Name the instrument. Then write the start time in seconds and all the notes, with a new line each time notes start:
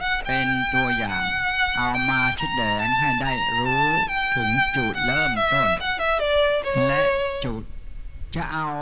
violin
0.00 F#5
0.25 G5
1.08 F#5
1.93 G5
2.38 A#5
2.79 A5
3.24 A#5
3.65 A5
4.07 G5
4.94 F#5
5.35 E5
5.80 F#5
5.98 E5
6.19 D5
6.63 C#5